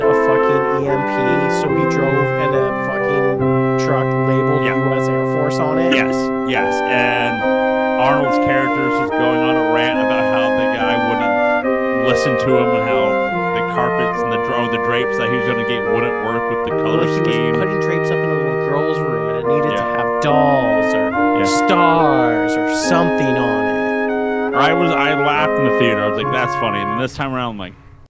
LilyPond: <<
  \new Staff \with { instrumentName = "trumpet" } { \time 4/4 \tempo 4 = 71 a'4 b'4 c''4 d''4 | e''2.~ e''8. g''16~ | g''4.~ g''16 f''4 g''4 gis''16~ | gis''8. g''8 f''8 dis''4 f''4~ f''16~ |
f''16 dis''8 d''2. dis''16~ | dis''2. d''4 | dis''4 f''4 fis''4 gis''4~ | gis''8 fis''8 f''4 dis''4 cis''4 | }
  \new Staff \with { instrumentName = "horn" } { \time 4/4 e'8 fis'8 g'2.~ | g'1~ | g'8. c''4. ais'4. c''16~ | c''8. d''4 c''2 ais'16~ |
ais'16 a'8 ais'2.~ ais'16~ | ais'1~ | ais'8 a'8 ais'2 gis'4~ | gis'1 | }
  \new Staff \with { instrumentName = "trombone" } { \time 4/4 c'4 d'4 c'4. b8 | c'2.~ c'8. d'16~ | d'8. dis'4 f'4 dis'4~ dis'16~ | dis'8. d'4 g'4 c'4 f'16~ |
f'4.~ f'16 g'4 gis'8 f'8 g'16~ | g'2. f'4 | dis'4 f'4 dis'2~ | dis'4 cis'4 c'4 f'4 | }
  \new Staff \with { instrumentName = "tuba" } { \time 4/4 a4 g8 f8 e8 c8 g4 | c2~ c8. c'4 b16~ | b8. c'4 d'4 dis'4 c'16~ | c'8. b4 c'8 ais8 a8 g8 f16~ |
f8. ais4 g4 ais4 dis16~ | dis2. ais4 | c'4 d'4 dis'4 c'4~ | c'4 cis'4 gis4 cis4 | }
>>